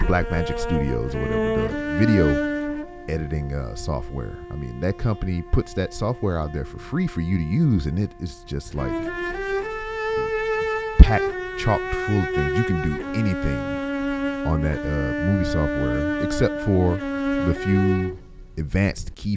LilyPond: \new Staff \with { instrumentName = "cello" } { \time 4/4 \tempo 4 = 106 ais2 a4 d'4~ | d'4 f'2.~ | f'1~ | f'2.~ f'8 e'8 |
f'8 g'8 a'2~ a'8 g'8 | fis'2. cis'4~ | cis'2 d'2~ | d'2 cis'4 fis'4 | }